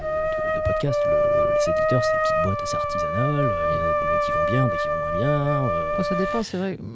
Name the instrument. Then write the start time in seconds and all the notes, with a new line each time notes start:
flute
0.00 D#5
0.85 D5
1.65 D#5
2.45 D5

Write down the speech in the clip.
de, de podcast, le- les éditeurs, c'est des petites boîtes assez artisanales, euh, il y en a qui vont bien, a qui vont moins bien. euh, ça dépend, c'est vrai.